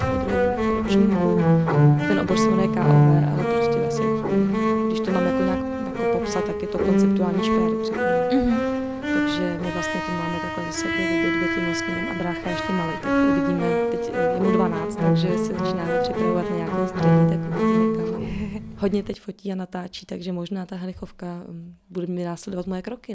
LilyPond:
\new Staff \with { instrumentName = "double bass" } { \time 4/4 \tempo 4 = 106 c'8 b8 a8 g8 f8 e8 d8 d'8 | a4 d4 ais4 a8 g8 | a4 c'4. ais8 gis4 | g4 a4 b4 c'4 |
d'4 dis'2 e'4~ | e'2 dis'4 cis'4 | ais4 b8 a8 gis8 e8 a8 fis8 | b8 a8 gis8 fis8 e4 a4 | }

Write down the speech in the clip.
ve druhém jako ročníku. Ten obor se jmenuje KOV, ale prostě asi, mm, když to mám jako nějak jako popsat, tak je to konceptuální šperk, řekněme. Mm-hmm. Takže my vlastně to máme takhle ze Segrou obě dvě tímhle směrem a brácha je ještě malý, tak uvidíme, teď eh, je mu 12, takže se začínáme připravovat na nějakou střední, tak uvidíme kam. Hodně teď fotí a natáčí, takže možná ta helichovka mm, bude mi následovat moje kroky,